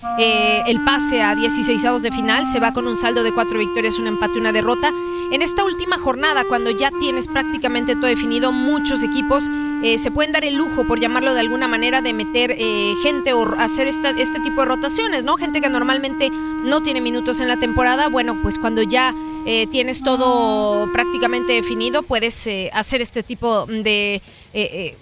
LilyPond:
\new Staff \with { instrumentName = "clarinet" } { \time 4/4 \tempo 4 = 87 ais4 d'2 c'4 | f'1~ | f'4 g'4 f'8 dis'8 d'4~ | d'2.~ d'16 dis'8.~ |
dis'2~ dis'16 f'4 dis'8.~ | dis'2~ dis'16 d'4 dis'8.~ | dis'1~ | dis'4 c'4 f'2 | }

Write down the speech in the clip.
eh, el pase a 16 avos de final, se va con un saldo de cuatro victorias, un empate, una derrota. En esta última jornada, cuando ya tienes prácticamente todo definido, muchos equipos eh, se pueden dar el lujo, por llamarlo de alguna manera, de meter eh, gente o hacer esta, este tipo de rotaciones, ¿no? Gente que normalmente no tiene minutos en la temporada, bueno, pues cuando ya eh, tienes todo prácticamente definido, puedes hacer este tipo de,